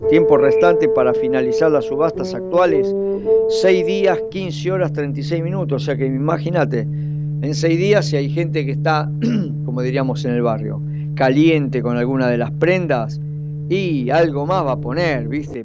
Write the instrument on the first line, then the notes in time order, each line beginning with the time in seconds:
tuba
0.00 A3
2.13 F#3
2.65 G3
3.23 A3
4.29 D3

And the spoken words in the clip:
Tiempo restante para finalizar las subastas actuales, 6 días, 15 horas 36 minutos, o sea que imagínate, en 6 días si hay gente que está, como diríamos en el barrio, caliente con alguna de las prendas, y algo más va a poner, ¿viste?